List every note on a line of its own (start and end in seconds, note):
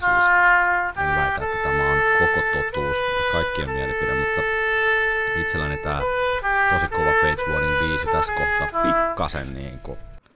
0.00 0.92 F4
0.96 1.39 G4
1.39 2.72 A4
2.72 3.64 B4
3.66 5.95 A4
5.99 6.42 B4
6.42 6.87 G4
6.91 7.36 A4
7.37 8.05 B4
8.05 8.26 A4
8.26 8.72 G#4
8.72 9.18 E4